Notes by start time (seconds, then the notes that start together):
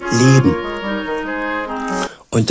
0.00 C#4 F4 G#4 C#5
0.22 C4
0.43 A#3 A#4
0.62 G#3
0.81 G3 D#4
1.05 D#3
1.23 G#3 G#4 C5
1.65 C4 D#4 G#4
1.88 F#3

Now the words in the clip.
Leben. Und